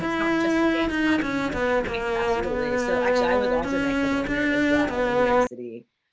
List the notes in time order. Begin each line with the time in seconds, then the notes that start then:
0.00 E4
0.90 D#4
1.21 C#4
1.53 B3
1.87 A#3
2.44 B3
3.63 C#4
4.27 D4
4.88 B3